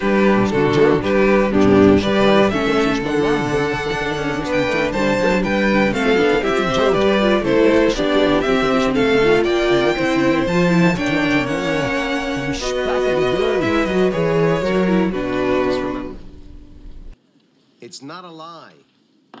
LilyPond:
<<
  \new Staff \with { instrumentName = "violin" } { \time 4/4 \tempo 4 = 119 b'4 a'4 b'4 g'4 | d''4 e''4 fis''2~ | fis''4 g''8. a''4 g''4 f''16~ | f''8. e''4 d''4 c''4 d''16~ |
d''8. e''4 f''4 g''4~ g''16~ | g''8. a''4 g''4 fis''4~ fis''16~ | fis''4 dis''2 e''8 dis''8 | cis''2 b'2 | }
  \new Staff \with { instrumentName = "violin" } { \time 4/4 g'4 fis'4 g'4 d'4 | b'4 a'2.~ | a'8. b'4 c''4 b'4 a'16~ | a'8. g'8 c''8 b'4 a'4 g'16~ |
g'4.~ g'16 a'4 d''4 c''16~ | c''4.~ c''16 cis''2~ cis''16~ | cis''4 b'2.~ | b'4 ais'4 fis'2 | }
  \new Staff \with { instrumentName = "viola" } { \time 4/4 d'2. b4 | g'4 cis'4 d'2~ | d'2.~ d'8. c'16~ | c'16 d'8 e'16 f'16 g'4 f'8 e'4 d'16~ |
d'8. c'4. f'4. e'16~ | e'8. f'8 e'8 d'4 cis'4~ cis'16~ | cis'4 fis'2 e'8 fis'8 | gis'4 fis'8 e'8 d'2 | }
  \new Staff \with { instrumentName = "cello" } { \time 4/4 g4 d4 g4 g,4 | g4 a4 d4.~ d16 d'16~ | d'16 cis'8 b8 a8 g8 fis8 g4 a16~ | a16 b8 c'4 g4 a4 b16~ |
b8. c'4 a4 ais4 c'16~ | c'8. f4 ais2~ ais16~ | ais4 b4. ais8 gis8 fis8 | e4 fis4 b,2 | }
>>